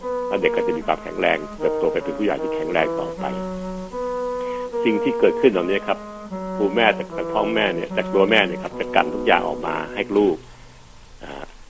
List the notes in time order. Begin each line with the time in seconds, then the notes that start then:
0.00 B3
0.40 A#3
0.80 G#3
1.57 D#3
1.97 C#3
2.36 D#3
2.75 E3
3.16 F#3
3.90 B3
4.70 A#3
5.51 G#3
6.29 F#3
7.08 E3
7.88 F#3
8.69 B2